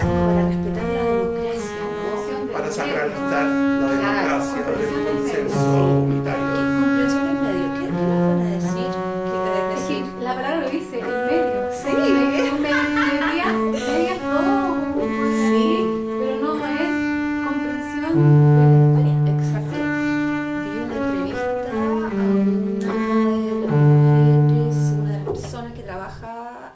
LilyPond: \new Staff \with { instrumentName = "double bass" } { \time 4/4 \tempo 4 = 76 f4 ais4 gis2 | cis'2 gis4 cis4 | cis'2 f4 fis4~ | fis2 b4 cis'4 |
d'4 a8 b8 cis'4 a4~ | a4 d'2 d4~ | d4 d'4. cis'8 b8 a8 | g4 a4 d2 | }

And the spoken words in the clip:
como para respetar la democracia, ¿no? Comprensión del Para medio. sacralizar la Claro, democracia del comprensión del medio, consenso sí. unitario. ¿Qué- comprensión del medio. ¿Qué, qué nos van a decir? Que, es Es decir, que la palabra lo dice, el medio. Sí. Tú me- Tú me, medías, medías todo como por Sí. así, pero no es comprensión de la historia. exacto. Vi una entrevista a una de las mujeres, una de las personas que trabaja